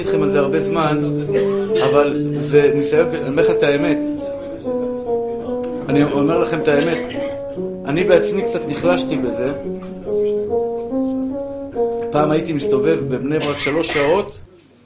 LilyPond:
\new Staff \with { instrumentName = "tuba" } { \time 4/4 \tempo 4 = 143 g2 d4 g4 | a4 d4 a4 b4 | a4 d'4 cis'4 b4 | ais4 b4 ais8 gis8 ais4 |
b4 cis'4 fis4 gis4 | ais4 c'4 cis'4 fis4 | gis4 ais4 c'4 cis'4 | ais4 fis4 gis4 cis4 | }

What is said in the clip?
איתכם על זה הרבה זמן, אבל זה ניסיון קשה. אני אומר לך את האמת. אני אומר לכם את האמת. אני בעצמי קצת נחלשתי בזה. פעם הייתי מסתובב בבני ברק שלוש שעות,